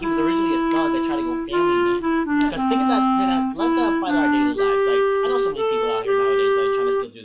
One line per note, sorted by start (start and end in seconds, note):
0.01 1.50 E4
1.50 2.00 F4
2.00 2.25 E4
2.25 2.50 D4
2.55 3.55 C4
3.55 4.05 E4
4.05 4.54 D4
4.54 5.55 G4
5.55 6.04 A4
6.04 7.05 G4